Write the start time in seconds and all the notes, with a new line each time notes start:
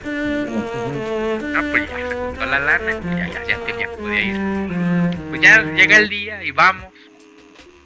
0.04 D4
0.48 A#3
0.93 A3
1.40 D4
1.88 B3
2.35 C4
2.58 A#3
2.78 A3
3.02 F3
3.32 A#3
3.98 G#3
4.22 G3
4.68 F3
5.15 D#3